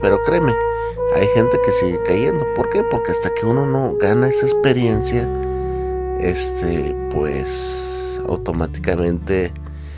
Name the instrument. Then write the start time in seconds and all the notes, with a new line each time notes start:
horn
0.00 A#4
0.96 B4
1.90 A#4
3.84 G#4
4.77 F#4